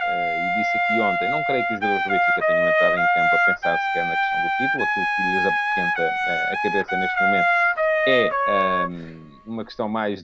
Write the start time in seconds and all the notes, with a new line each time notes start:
0.00 F5
1.81 G5
2.09 F5
2.40 D#5
2.97 F5
3.62 G5
4.78 G#5
5.95 F#5
6.53 G#5
6.88 F#5
7.15 F5
7.76 D#5
8.31 C#5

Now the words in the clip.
uh, e disse aqui ontem, não creio que os jogadores do Benfica tenham entrado em campo a pensar sequer na questão do título. Aquilo que lhes apoquenta uh, a cabeça neste momento é um, ehm, uma questão mais